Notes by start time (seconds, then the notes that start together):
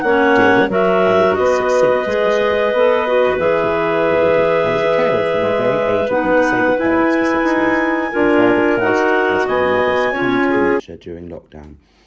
0.00 A#3 C#4 C#5 F#5
0.68 F#3 F#4 A#4 E5
1.34 B3 B4 D#5
2.05 G#3 G#4
2.72 B3 A4
3.07 F#4
3.37 E3 G#4 E5
5.41 G#3
6.08 B3 D#4 F#5
6.77 E4 G#5
7.43 D#4
8.11 D4 F4 A#4
8.79 D#4 F#4 F#5
9.46 B3 D#5 G#5
10.12 C#4 F4 C#5
10.49 G#4